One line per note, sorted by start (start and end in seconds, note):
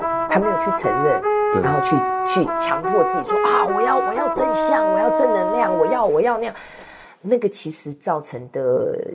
0.00 0.29 E4
0.29 0.40 D#4
0.41 0.81 E4
0.82 1.22 F#4
1.22 1.62 G#4
1.62 2.43 F#4
2.46 2.83 E4
2.83 3.24 F#4
3.28 3.68 G#4
3.68 4.16 F#4
4.16 4.36 E4
4.38 6.02 D#4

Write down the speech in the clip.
他没有去承认，然后去去强迫自己说啊，我要我要正向，我要正能量，我要我要那样。那个其实造成的